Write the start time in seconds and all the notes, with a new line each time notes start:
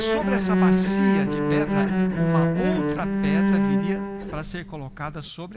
0.00 A3
0.22 G3
0.42 F#3
0.86 G3
1.25 D3
1.67 G3
1.89 F#3
2.15 E3
2.56 F#3
2.76 D3
3.01 G3